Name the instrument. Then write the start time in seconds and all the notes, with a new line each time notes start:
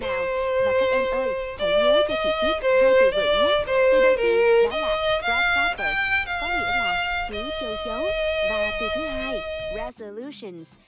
violin
0.01 C5
1.58 D5
2.08 D#5
2.62 C5
3.12 D5
3.66 C5
4.16 A#4
4.70 D#5
5.22 F5
5.77 G5
6.26 F5
7.32 D#5